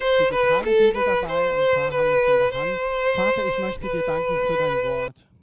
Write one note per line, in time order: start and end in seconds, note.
0.00 0.31 C5
0.31 0.62 B4
0.65 0.94 A4
0.94 1.25 B4
1.28 1.90 C5
1.90 2.51 B4
2.51 3.77 C5
3.82 5.08 B4